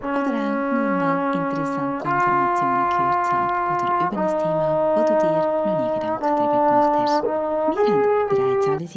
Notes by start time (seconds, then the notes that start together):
0.01 C#4
2.05 F4
4.14 D#4
6.20 D4
7.25 D#4
7.75 G#4
8.27 G4